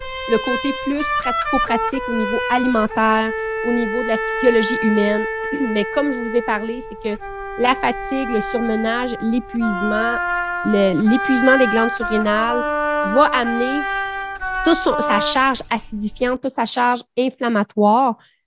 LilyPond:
\new Staff \with { instrumentName = "oboe" } { \time 4/4 \tempo 4 = 125 c''2 d''8 e''8 d''8 a'8 | b'2 a'2~ | a'1~ | a'2. g'4~ |
g'1 | f'2. g'4~ | g'4 f'8 dis'8 d'2 | g'2 fis'4 d'4 | }